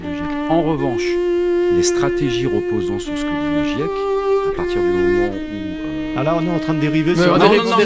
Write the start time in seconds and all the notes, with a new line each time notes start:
0.02 D4
0.78 F4
3.05 D4
3.79 G4
4.55 F4
5.31 D#4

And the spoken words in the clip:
le GIEC. En revanche, les stratégies reposant sur ce que dit le GIEC, à partir du moment où. Euh... Ah là, on est en train de dériver sur. Non, non,